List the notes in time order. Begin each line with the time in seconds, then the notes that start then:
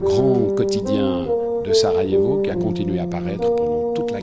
0.00 G3
0.84 C4
1.26 A#3
1.67 A3
2.11 G3
2.54 F3
3.38 A#3